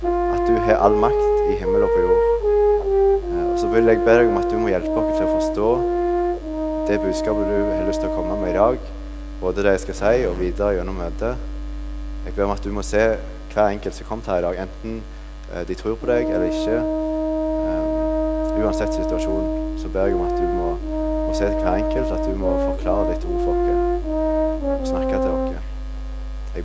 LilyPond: \new Staff \with { instrumentName = "horn" } { \time 4/4 \tempo 4 = 75 f'4 gis'4 ais'4 gis'8 g'8 | f'2 dis'4 f'4 | dis'2. d'4~ | d'1~ |
d'1 | dis'1~ | dis'4 f'4 dis'2 | cis'8 dis'8 f'4 dis'8. cis'16 c'4 | }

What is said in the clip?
at du har all makt i himmel og på jord. Eh, og så vil jeg be deg om at du må hjelpe oss til å forstå det budskapet du har lyst til å komme med i dag. Både det jeg skal si, og videre gjennom møtet. Jeg ber om at du må se hver enkelt som kom her i dag, enten eh, de tror på deg eller ikke. Um, uansett situasjon så ber jeg om at du må, må si til hver enkelt, at du må forklare ditt ord for oss og snakke til oss. Jeg